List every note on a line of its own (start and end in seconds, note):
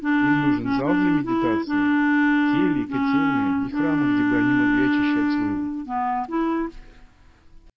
0.00 0.61 D4
0.61 0.81 C#4
0.82 1.23 D4
1.23 1.64 E4
1.66 2.87 D4
2.87 3.69 C#4
3.70 5.85 D4
5.85 6.26 B3
6.28 6.69 E4